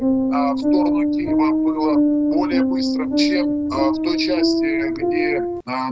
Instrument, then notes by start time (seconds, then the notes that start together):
tuba
0.00 C4
0.62 D4
1.26 D#4
1.88 D4
2.51 C4
3.10 D4
3.76 D#4
4.36 E4
5.01 F4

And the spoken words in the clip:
а, в сторону Киева было более быстрым, чем а, в той части, где а,